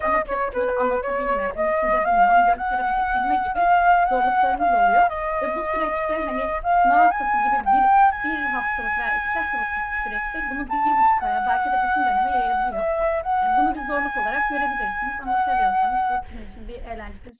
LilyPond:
\new Staff \with { instrumentName = "flute" } { \time 4/4 \tempo 4 = 118 dis''8 cis''8 b'4 cis''4 dis''4 | f''4 fis''2 f''4 | fis''4 f''4 dis''2~ | dis''4 f''4 gis''4 g''4 |
gis''1~ | gis''4 a''4 fis''2~ | fis''4 e''4 fis''4 gis''4~ | gis''2 fis''2 | }